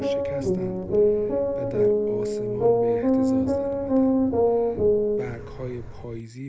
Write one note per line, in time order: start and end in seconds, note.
0.00 0.43 C#4
0.44 0.87 F#3
0.90 1.29 G#3
1.29 1.72 C#4
1.72 2.58 G#3
2.60 3.02 A#3
3.02 3.45 C4
3.46 3.88 C#4
3.88 4.31 C4
4.32 4.75 A#3
4.77 5.20 G#3